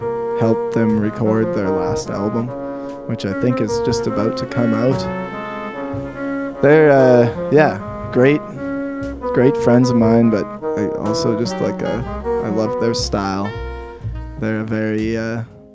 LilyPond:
\new Staff \with { instrumentName = "bassoon" } { \time 4/4 \tempo 4 = 147 ais2~ ais8 gis8 fis8 f8 | dis4 gis4 cis2 | cis'8 c'8 ais4 c'4 cis'4 | fis4 gis4 cis4 cis'4 |
cis4 dis4 f8 fis8 gis4~ | gis4 cis'4. b8 ais4 | b8 ais8 gis4 dis4 e4 | fis4. gis8 ais8 fis8 b4 | }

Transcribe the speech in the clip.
help them record their last album, which I think is just about to come out. They're uh, yeah, great, great friends of mine, but I also just like uh, I love their style. They're a very uh,